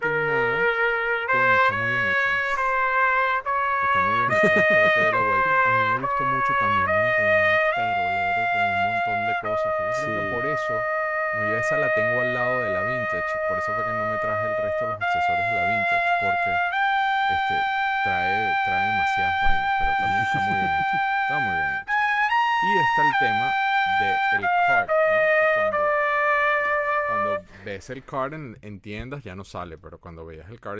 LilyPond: \new Staff \with { instrumentName = "trumpet" } { \time 4/4 \tempo 4 = 70 ais'4. c''8 cis''4 c''4 | cis''4 dis''4 c''4 cis''4 | dis''4 f''2 dis''4~ | dis''1~ |
dis''4. f''2 g''8~ | g''1~ | g''4. gis''8 ais''4 g''4~ | g''8 f''8 dis''4 d''2 | }